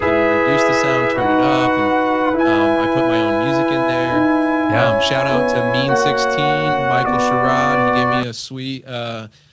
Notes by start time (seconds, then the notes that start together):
0.00 E4 G#4 B4 E5
1.15 D#4 F#4 F#5
2.33 E4 G#5
4.12 D#4
4.70 C#4 C#5
5.31 B3
5.86 A#3 F#4 F#5
7.04 B3 B4 D5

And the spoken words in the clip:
can reduce the sound, turn it up, and um, I put my own music in there. Yeah. Um, shout out to Mean Sixteen, Michael Sherrod. He gave me a sweet, uh,